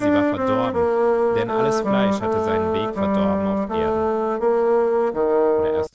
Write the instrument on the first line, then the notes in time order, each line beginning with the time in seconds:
bassoon
0.00 D4
0.36 C4
0.73 A#3
1.47 A3
1.83 G3
2.19 A3
2.94 G3
3.68 A3
4.39 A#3
5.13 D#3